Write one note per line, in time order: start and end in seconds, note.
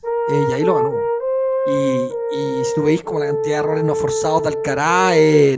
0.03 0.60 A#4
0.60 0.90 A4
0.90 1.20 A#4
1.20 2.10 C5
2.10 3.01 A#4
3.04 4.85 A4
4.85 5.45 A#4